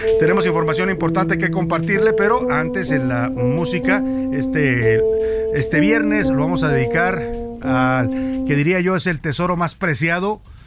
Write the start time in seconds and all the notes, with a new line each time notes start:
0.00 A3
0.97 E3
1.93 A3
2.39 B3
2.88 C4
3.35 B3
3.82 C4
4.80 A3
5.72 D4
6.22 C4
6.67 A#3
7.63 C4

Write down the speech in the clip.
Tenemos información importante que compartirle, pero antes en la música, este, este viernes lo vamos a dedicar al que diría yo es el tesoro más preciado